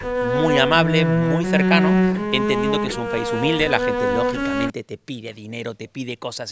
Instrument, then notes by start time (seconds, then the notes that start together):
cello
0.02 B3
0.74 E3
1.42 F#3
2.17 G#3
2.91 A#3
3.63 B3
4.34 C#4